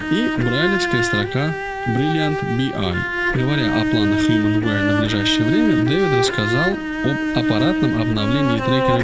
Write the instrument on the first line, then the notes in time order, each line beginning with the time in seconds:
cello
0.00 D#4
0.42 F4
1.24 G4
2.93 F4
3.36 D#4
4.63 D4
5.06 D#4
5.86 G4
6.30 F4
6.72 D#4
8.16 C#4
8.58 C4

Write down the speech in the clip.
и брайлевская строка Brilliant BI. Говоря о планах Humanware на ближайшее время, Дэвид рассказал об аппаратном обновлении трекера